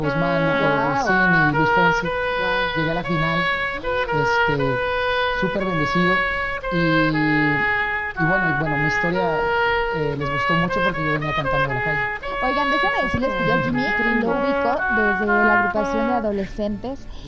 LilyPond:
\new Staff \with { instrumentName = "oboe" } { \time 4/4 \tempo 4 = 118 cis'2 fis'4 ais'4 | b'2 cis''4. b'8 | ais'4 b'2 cis''4~ | cis''4 c''4 gis'2 |
fis'4 gis'4 ais'2 | cis''4 c''8 cis''8 dis''8 c''8 gis'4 | cis''2 c''4 gis'4 | cis'4 fis'4 f'4 cis'4 | }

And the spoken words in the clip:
Guzmán, eh, Wow. Wisin y Luis Fonsi. Wow. Llegué a la final, este, súper bendecido. Y, y bueno, y bueno, mi historia eh, les gustó mucho porque yo venía cantando de la calle. Oigan, déjenme decirles que yo a Jimmy Increíble. lo ubico desde la agrupación de adolescentes